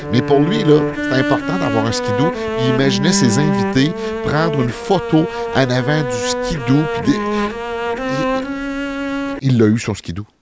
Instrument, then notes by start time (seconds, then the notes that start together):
cello
0.00 D3
0.95 D4
1.39 C#4
1.87 B3
2.33 A3
2.83 G3
3.75 A3
4.70 A#3
5.60 B3
6.57 A#3
7.03 G#3
7.50 A#3
7.97 C4
8.42 C#4